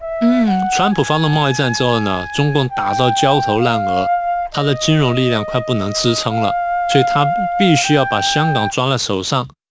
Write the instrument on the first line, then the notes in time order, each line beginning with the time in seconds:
flute
0.00 E5
0.45 F#5
0.89 G#5
2.69 G5
3.58 F5
4.51 D#5
6.28 F5
7.82 G5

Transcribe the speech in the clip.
嗯川普发动贸易战之后呢，中共打到焦头烂额，他的金融力量快不能支撑了，所以他必须要把香港抓在手上，